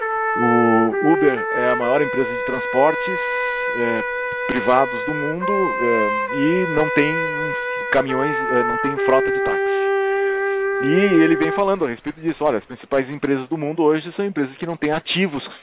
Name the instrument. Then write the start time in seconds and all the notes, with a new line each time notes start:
trumpet
0.00 A4
0.92 G4
1.36 A4
1.80 B4
5.40 C5
6.27 B4
8.08 A4
8.96 G4